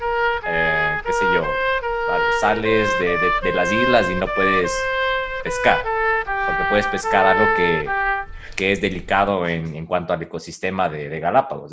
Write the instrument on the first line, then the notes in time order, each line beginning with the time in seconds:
oboe
0.00 A#4
0.42 G#4
1.04 A#4
1.41 C5
1.82 A#4
2.63 C5
3.05 D5
3.42 C5
4.26 D5
4.63 C5
5.45 B4
5.84 A4
6.25 G4
7.02 A4
7.85 G4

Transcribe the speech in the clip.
eh, qué sé yo, sales de, de- las islas y no puedes pescar, porque puedes pescar algo que, que es delicado en, en cuanto al ecosistema de, de Galápagos.